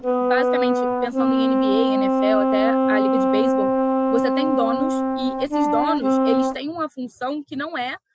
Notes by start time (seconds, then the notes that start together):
0.00 B3
1.10 C4
5.46 D4
5.99 C4